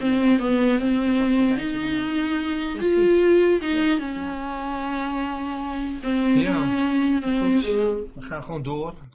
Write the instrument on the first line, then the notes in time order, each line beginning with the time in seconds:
viola
0.00 C4
0.39 B3
0.79 C4
1.57 D#4
2.80 F4
3.61 D#4
3.99 C#4
6.03 C4
6.44 C#4
7.22 C4
7.63 G#3